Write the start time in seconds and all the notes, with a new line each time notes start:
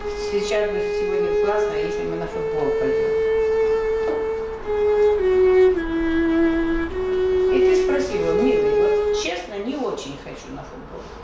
0.00 G#4
2.30 A4
4.63 G#4
5.19 F#4
5.74 E4
6.91 F#4
8.10 G#4